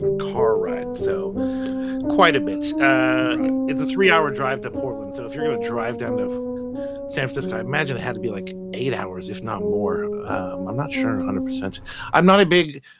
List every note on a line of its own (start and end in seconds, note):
0.00 0.34 G3
0.36 0.65 A3
0.65 0.99 B3
1.00 1.33 G3
1.35 2.03 C4
2.03 2.71 D4
2.71 3.37 D#4
3.37 4.03 C4
4.03 4.71 G#3
4.73 5.38 C#4
5.38 6.05 A#3
6.06 6.73 B3
6.73 7.40 C#4
7.40 9.58 F#3
9.58 10.25 G#3
10.29 10.94 C#4
10.94 11.61 C4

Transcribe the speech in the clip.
car ride. So, quite a bit. Uh, Right. it's a three-hour drive to Portland. So if you're gonna drive down to San Francisco, I imagine it had to be like eight hours, if not more. Um, I'm not sure 100. percent I'm not a big